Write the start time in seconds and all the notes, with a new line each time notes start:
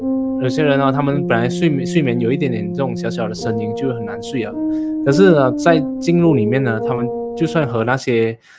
0.00 C4
1.10 F3
3.40 A#3
4.52 D#4
5.10 D4
5.65 C4
6.24 G#3
6.77 A#3